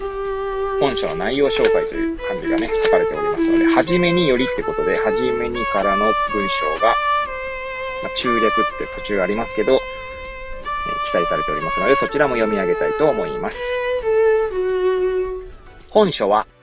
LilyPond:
\new Staff \with { instrumentName = "viola" } { \time 4/4 \tempo 4 = 124 g'2. a'4 | e'8 b'8 e'8 a'4 gis'8 e'4 | c''4 b'8 a'2 cis''8 | d''4 cis''4 d''4 c''4~ |
c''4 d''4 c''2~ | c''2 d''2 | cis''4 a'2. | b'4 a'4 fis'2 | }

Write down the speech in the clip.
本書の内容紹介という漢字がね、書かれておりますので、はじめによりってことで、はじめにからの文章がまあ、中略って途中ありますけど、え、記載されておりますので、そちらも読み上げたいと思います。本書は、